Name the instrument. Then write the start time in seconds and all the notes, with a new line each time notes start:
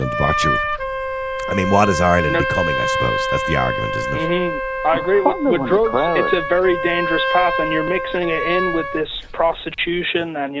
oboe
0.00 D5
0.78 C5
5.83 C#5
6.62 C5
8.21 C#5